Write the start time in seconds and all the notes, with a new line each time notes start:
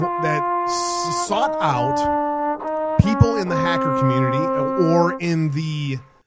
0.00 F4
1.28 D#4
1.72 D4
2.63 D#4
3.02 C#4
3.48 C4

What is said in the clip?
that sought out people in the hacker community or in the,